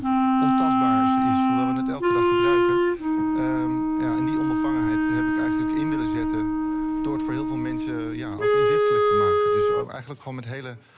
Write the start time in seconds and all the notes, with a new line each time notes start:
0.00 C4
2.00 F4
2.96 D#4
8.38 G#4